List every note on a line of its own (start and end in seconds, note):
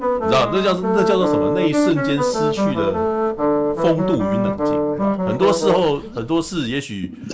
0.00 0.19 B3
0.19 0.36 A3
0.36 0.76 G#3
0.81 1.18 A3
1.18 1.69 D3
1.71 1.92 D4
1.95 2.15 C#4
2.16 2.32 B3
2.32 2.53 A3
2.56 2.73 G3
2.73 2.92 E3
2.92 3.33 A3
3.37 3.75 D3
3.75 3.96 E3
3.96 4.17 F#3
4.18 4.56 G3
4.56 4.97 D3
4.97 5.17 G3
5.17 5.37 F#3
5.38 5.59 E3
5.59 5.79 D#3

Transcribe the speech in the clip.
你知道那叫那叫做什么？那一瞬间失去了风度与冷静，你知道？很多时候很多事也许